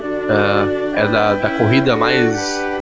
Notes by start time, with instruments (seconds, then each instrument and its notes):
0.00 bassoon D3, cello D4, viola F#4, clarinet D5
0.92 bassoon B3, viola B4, clarinet G5
1.38 bassoon C#4, cello E4
1.86 bassoon D4, cello F#4, viola A4, clarinet F#5
2.33 cello G4, viola B4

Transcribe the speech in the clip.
Uh, é da, da corrida mais